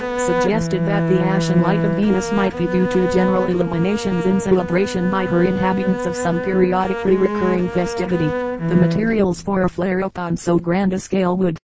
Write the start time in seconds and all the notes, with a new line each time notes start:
0.00 B3
0.51 E3
2.03 A#3
2.51 B3
3.51 A#3
4.54 B3
6.81 A#3
7.10 G#3
7.59 A#3
8.10 B3
8.58 E3